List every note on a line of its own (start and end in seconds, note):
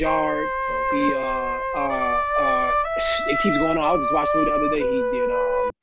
0.03 1.89 C5
1.89 2.84 D5
2.84 3.79 E5
3.81 4.76 D5
4.79 5.70 B4